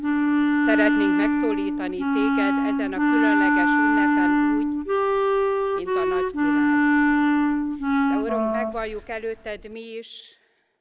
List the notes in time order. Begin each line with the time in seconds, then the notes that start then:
0.00 D4
1.97 C#4
2.94 D4
4.85 G4
5.83 F#4
6.33 D4
7.78 C#4
8.24 A3